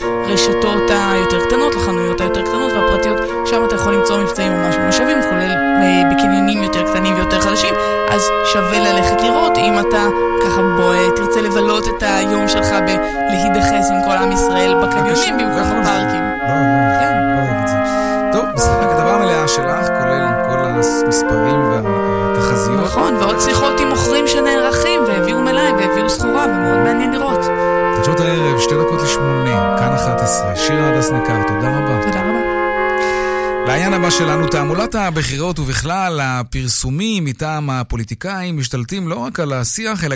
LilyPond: <<
  \new Staff \with { instrumentName = "flute" } { \time 4/4 \tempo 4 = 55 cis''2 c''4 cis''4 | dis''4 f''4 dis''2 | f''4 cis''2 dis''4 | f''4 fis''2 f''4 |
dis''4 cis''4 c''4 ais'8 c''8 | dis''2 d''4 c''4 | ais'4 c''4 cis''4 dis''4~ | dis''8 cis''8 c''2 cis''4 | }
  \new Staff \with { instrumentName = "oboe" } { \time 4/4 ais'2 c''4 ais'4 | gis'2 c''2~ | c''4 ais'2 gis'4~ | gis'4 ais'4 gis'2~ |
gis'4 f'2. | ais'4 c''4. ais'4 a'8 | f'4 a'4 ais'2 | gis'8 g'8 gis'2. | }
  \new Staff \with { instrumentName = "clarinet" } { \time 4/4 f'1 | dis'4 cis'4 dis'4 gis'4 | f'2. dis'4 | cis'2 dis'4 cis'4 |
c'4 ais4 a4 d'4 | g'4 f'2 dis'4 | d'4 f'2 ais4 | dis'4. f'8 fis'4 f'4 | }
  \new Staff \with { instrumentName = "bassoon" } { \time 4/4 ais,4 ais4 a4 ais4 | c'4 cis'4 gis2 | a4 ais2 c'4 | cis'4 ais4 c'4 cis'4 |
gis4 ais4 f4 ais8 a8 | g4 a4 ais4 f4 | ais,4 f4 ais8 gis8 g8 f8 | dis4 gis2 cis4 | }
>>